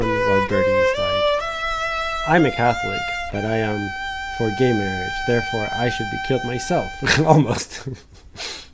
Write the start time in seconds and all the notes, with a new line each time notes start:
0.01 B4
0.49 C5
0.94 D5
1.40 E5
2.37 F5
3.33 G5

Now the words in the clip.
And while Berti's like, "I'm a Catholic, but I am for gay marriage, therefore I should be killed myself." Almost.